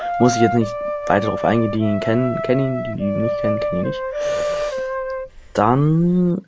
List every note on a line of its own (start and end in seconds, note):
0.00 0.59 F5
0.59 1.76 D5
1.78 2.96 E5
2.98 3.83 D5
3.83 4.11 C5
4.11 4.70 D5
4.70 5.29 C5